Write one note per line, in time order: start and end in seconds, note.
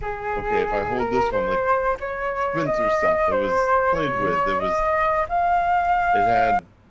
0.01 0.98 G#4
0.98 1.31 A#4
1.31 1.97 C5
2.00 2.66 C#5
2.66 3.31 D#5
3.31 3.94 C5
3.94 4.59 C#5
4.59 5.25 D#5
5.29 6.59 F5